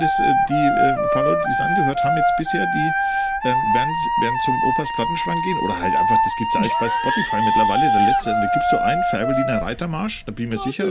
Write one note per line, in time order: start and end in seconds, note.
0.00 0.48 G5
0.49 0.96 F5
0.96 1.44 D5
1.44 1.92 G5
1.93 2.41 F5
2.44 3.40 G5
3.40 3.88 A5
3.88 4.34 A#5
4.34 4.83 A5
4.83 5.80 A#5
5.81 6.29 A5
6.29 7.26 A#5
7.28 7.73 A5
7.73 8.21 G5
8.24 9.18 F5
9.18 9.67 E5